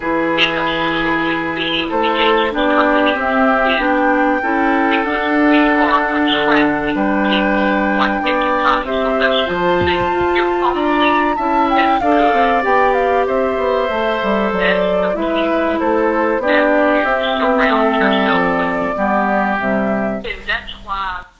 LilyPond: <<
  \new Staff \with { instrumentName = "flute" } { \time 4/4 \tempo 4 = 95 b'2. c''4 | d''4 e''4 g''2 | fis''2. g''4~ | g''2 e''4 a''4~ |
a''4 ais''4 a''8 g''8 f''4 | g''8 f''8 e''2 d''4 | e''4 c''4 d''4 e''4~ | e''4 d''2 e''4 | }
  \new Staff \with { instrumentName = "oboe" } { \time 4/4 gis'2. a'4 | g'2. a'4~ | a'2. b'4~ | b'4 d''4 c''2~ |
c''4 d''4 e''4 d''4~ | d''4 c''2. | b'4 a'4 g'2 | a'2 g'2 | }
  \new Staff \with { instrumentName = "clarinet" } { \time 4/4 e'1 | d'4 c'4 d'4 e'4 | d'1~ | d'2 g'4 f'4~ |
f'2 e'4 a'4 | g'2 a'2 | e'2 d'4 c'4~ | c'2 b4 g4 | }
  \new Staff \with { instrumentName = "bassoon" } { \time 4/4 e2. a4 | b4 c'4 b4 cis'4 | d'2 d4 g4~ | g4 b4 c'4 f4 |
f'4 d'4 cis'4 d'8 c'8 | b4 c'8 b8 a8 g8 fis4 | gis4 a4 b4 c'8 b8 | a8 g8 f4 g4 c4 | }
>>